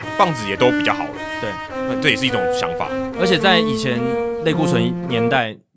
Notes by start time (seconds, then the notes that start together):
0.03 D#4
0.57 D4
1.15 D#4
1.70 C4
2.28 B3
2.85 C4
3.14 A#3
3.39 A3
3.96 A#3
4.52 F3
5.09 A#3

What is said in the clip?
棒子也都比较好了，对，那这也是一种想法嘛。而且在以前类固醇年代。